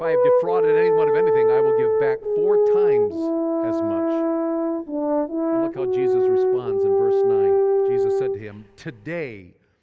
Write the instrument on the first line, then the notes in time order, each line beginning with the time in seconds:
horn
0.00 B4
0.43 A4
2.21 G#4
3.09 E4
4.86 D4
5.28 E4
5.74 F#4
6.63 G4